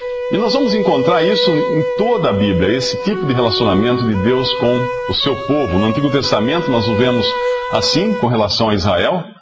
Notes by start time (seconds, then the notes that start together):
0.00 B4
3.10 F#4
4.12 B4
5.19 C#5
6.22 B4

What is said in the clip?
E nós vamos encontrar isso em toda a Bíblia, esse tipo de relacionamento de Deus com o seu povo. No Antigo Testamento nós o vemos assim com relação a Israel,